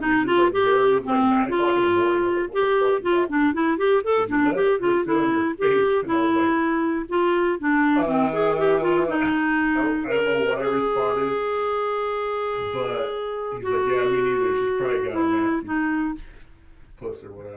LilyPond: \new Staff \with { instrumentName = "clarinet" } { \time 4/4 \tempo 4 = 119 dis'8 f'8 g'4 c'4 f'4~ | f'4 g'4 f'8 d'8 e'8 g'8 | a'8 d'8 g'8 f'8 e'4 g'4 | e'2 f'4 d'4 |
c'8 gis'8 g'8 f'8 dis'2 | ais'4 gis'2.~ | gis'2. fis'4~ | fis'2 e'4 dis'4 | }